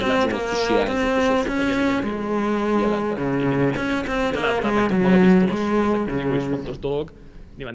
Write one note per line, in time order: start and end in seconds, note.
0.00 0.29 C4
0.31 0.87 A#3
0.87 1.44 C4
1.47 2.03 C#4
2.03 3.16 G#3
3.16 3.74 C#3
3.76 4.05 C#4
4.06 4.34 C4
4.34 4.62 A#3
4.62 4.90 G#3
4.90 5.47 F#3
5.50 6.07 G#3
6.07 6.64 C#3